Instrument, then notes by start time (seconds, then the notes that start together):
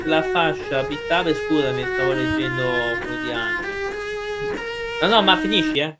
cello
0.00 F#4
0.62 G#4
0.92 A#4
1.21 G#4
1.82 F#4
2.12 D#4
2.41 F4
3.05 D#4
3.34 F4
3.63 G4
3.92 G#4
4.57 A#4
5.15 D#4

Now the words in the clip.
che la fascia abitabile, scusami, stavo leggendo quello di Andre. No, no, ma finisci, eh?